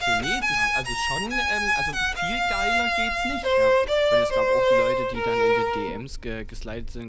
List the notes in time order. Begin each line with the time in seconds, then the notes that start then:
0.00 F5
0.23 F#5
0.41 G#5
0.84 A#5
1.30 G#5
1.92 F#5
2.15 F5
3.43 C5
3.87 D5
4.30 C5
5.14 A#4